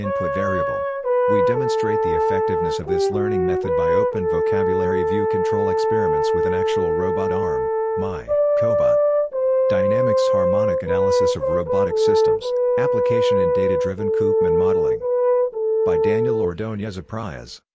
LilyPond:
\new Staff \with { instrumentName = "horn" } { \time 4/4 \tempo 4 = 116 cis''2 b'4 a'4~ | a'4. g'8 fis'4 b'4 | a'1~ | a'1 |
d''2 c''2~ | c''4 b'4 c''8 b'8 a'4 | b'2. a'4~ | a'4 b'4 a'2 | }